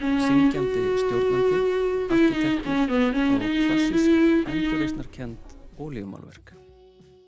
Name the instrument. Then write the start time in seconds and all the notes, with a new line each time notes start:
viola
0.00 C#4
0.54 F#4
2.09 E4
2.32 D#4
2.65 C#4
2.88 B3
3.12 C#4
3.40 D#4
3.92 E4
4.47 D#4